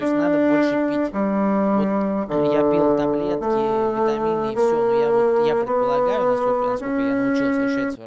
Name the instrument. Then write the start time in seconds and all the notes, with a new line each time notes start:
bassoon
0.00 D4
1.13 G3
2.27 D3
3.40 A3
4.54 A#3
5.65 B3
6.79 C#4